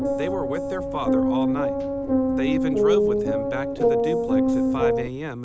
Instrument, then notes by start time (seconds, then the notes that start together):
tuba
0.00 C#4
1.05 C4
1.55 C#4
2.08 C4
2.73 G#3
3.24 C#4
3.79 A#3
4.28 C4
4.78 A#3